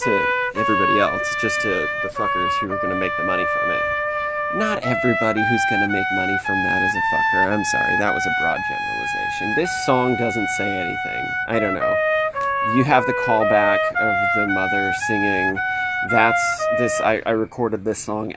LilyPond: \new Staff \with { instrumentName = "trumpet" } { \time 4/4 \tempo 4 = 112 b'4 cis''4 d''2 | cis''4 d''2.~ | d''4 e''4 g''4 fis''4 | gis''4 a''4 gis''4 fis''4 |
gis''2 fis''2~ | fis''4. e''8 dis''4 cis''4 | b'4 dis''4 f''4 fis''4 | gis''4 fis''4 f''4 dis''4 | }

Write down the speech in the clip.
to everybody else, just to the fuckers who are going to make the money from it. Not everybody who's going to make money from that is a fucker. I'm sorry, that was a broad generalization. This song doesn't say anything. I don't know. You have the callback of the mother singing. That's this. I, I recorded this song